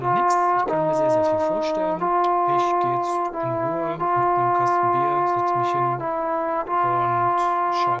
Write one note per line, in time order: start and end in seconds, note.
0.00 0.67 F4
0.68 2.00 D#4
2.00 3.32 F4
3.32 3.99 E4
3.99 5.99 F4
5.99 6.65 E4
6.66 7.99 F4